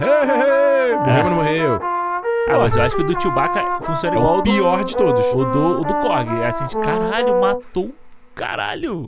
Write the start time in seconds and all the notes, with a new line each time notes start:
0.00 E4
0.25 D4
0.47 E4
0.89 D4
1.57 E4
1.80 F4
2.23 A#4
2.70 A4
2.91 G4
3.14 F4
3.82 E4
4.03 D4
4.47 C4
4.94 B3
5.37 C4
5.83 D4
6.26 E4
6.71 A3
7.15 B3